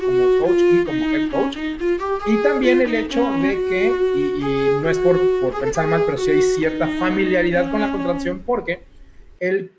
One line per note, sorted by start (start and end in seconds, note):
0.00 0.44 F#4
0.45 0.86 F4
0.86 1.30 D#4
1.31 1.53 C#4
1.55 1.77 D#4
1.80 1.99 F4
1.99 2.20 G4
2.20 2.62 G#4
2.62 2.85 F4
2.86 3.08 D#4
3.10 3.52 C#4
3.52 4.40 F#4
4.41 4.83 G#4
4.83 5.50 F#4
5.53 5.62 G#4
5.62 5.73 A4
5.74 6.17 G#4
6.17 6.61 F#4
6.63 7.51 D#4
7.51 8.39 C#4